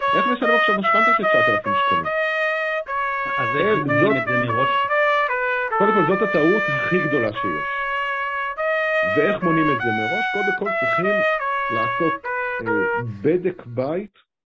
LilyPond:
\new Staff \with { instrumentName = "trumpet" } { \time 4/4 \tempo 4 = 147 cis''4 dis''4 e''4 dis''4 | cis''4 dis''2 cis''4~ | cis''4. d''8 e''8 d''8 cis''4 | d''4 b'4 a'4 d''4~ |
d''2 cis''2~ | cis''4 dis''2 cis''4 | fis''2 e''4 dis''4 | cis''2 b'4 ais'4 | }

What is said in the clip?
איך נשלם עכשיו משכנתה של 9,000 שקלים? אז איך מגיעים את זה מראש? קודם כל, זאת הטעות הכי גדולה שיש. ואיך מונים את זה מראש? קודם כל צריכים לעשות אה, בדק בית